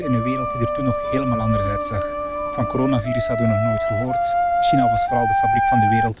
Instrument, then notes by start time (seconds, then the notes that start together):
flute
0.00 D5
3.03 E5
4.06 F5
5.07 G5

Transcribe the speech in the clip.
in een wereld die er toen nog helemaal anders uitzag. Van coronavirus hadden we nog nooit gehoord. China was vooral de fabriek van de wereld,